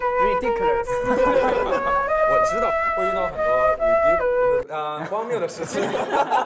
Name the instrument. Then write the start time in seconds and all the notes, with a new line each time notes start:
flute
0.00 B4
0.43 A#4
0.85 B4
1.69 C#5
2.08 D#5
2.48 E5
3.35 D#5
3.79 E5
4.19 B4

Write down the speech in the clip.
ridiculous。我知道。会遇到很多 ridic 不啊 荒谬的事情，